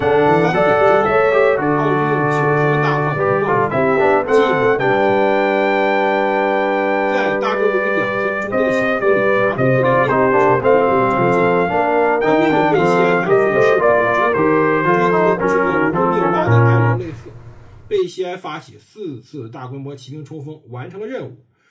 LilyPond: <<
  \new Staff \with { instrumentName = "trumpet" } { \time 4/4 \tempo 4 = 113 fis''2 e''4 d''4~ | d''2. e''4 | fis''4 g''2.~ | g''2 d''2 |
dis''4 d''4 dis''8 d''8 c''4 | f''2. g''4 | f''4 dis''4 d''4 c''4~ | c''4 ais'4 a'4 ais'4 | }
  \new Staff \with { instrumentName = "horn" } { \time 4/4 a'4 d''4 cis''4 a'4~ | a'2 b'8 a'8 g'4 | a'4 b'2.~ | b'1 |
c''4 b'4 c''4 g'4 | c''4 a'4 ais'2 | a'4 ais'8 c''8 d''8 ais'4. | a'4 ais'8 fis'8 f'2 | }
  \new Staff \with { instrumentName = "trombone" } { \time 4/4 d'4 a'4. g'8 fis'4~ | fis'2 g'8 f'8 e'8 d'8 | c'4 d'2.~ | d'2 g'2~ |
g'2~ g'8 f'8 dis'8 d'8 | c'2 d'4 dis'8 d'8 | c'4 g'4 f'4 g'4 | f'8 dis'8 cis'4 c'8 cis'16 dis'16 cis'4 | }
  \new Staff \with { instrumentName = "tuba" } { \time 4/4 d8 e8 fis8 g8 a4 d4~ | d2 g4 c'8 b8 | a4 g2.~ | g1 |
c'4 g4 c4 c'8 ais8 | a8 g8 f4 ais4 dis4 | f4 g8 a8 ais4 dis4 | f4 fis8 dis8 f4 ais,4 | }
>>